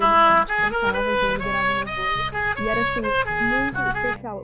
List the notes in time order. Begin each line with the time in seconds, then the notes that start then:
0.00 E4
0.48 G#4
0.71 A#4
0.93 B4
1.39 C#5
1.85 D#5
2.32 G#4
2.55 C#5
3.02 C5
3.25 G#4
3.74 F#4
3.93 G#4